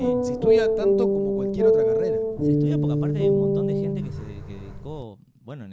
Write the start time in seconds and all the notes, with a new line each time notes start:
0.00 B3
0.41 A3
0.80 G3
1.57 A3
2.38 D3
3.18 G3